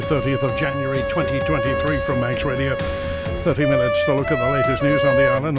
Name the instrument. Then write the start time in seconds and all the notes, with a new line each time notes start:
violin
0.00 C#5
3.59 D5
4.23 E5
4.80 C#5